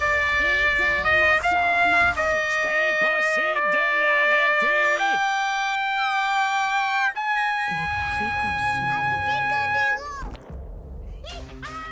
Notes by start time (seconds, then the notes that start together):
0.00 D5
1.04 D#5
1.43 F5
2.16 D#5
3.55 D5
4.98 G5
7.15 G#5